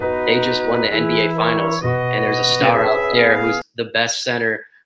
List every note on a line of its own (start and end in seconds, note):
0.00 0.90 B3
0.00 0.90 D#4
0.00 0.87 F#4
0.00 1.35 B4
0.87 1.81 E3
0.87 1.82 E4
0.87 1.33 G#4
1.34 1.80 A#4
1.34 1.81 C#5
1.80 2.72 B2
1.80 2.72 F#4
1.80 3.62 B4
1.80 2.71 D#5
2.71 3.17 C#4
2.71 3.62 G#4
2.71 3.16 E5
3.16 3.62 B3
3.16 3.61 F5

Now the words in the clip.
They just won the NBA Finals, and there's a star yeah. out there who's the best center,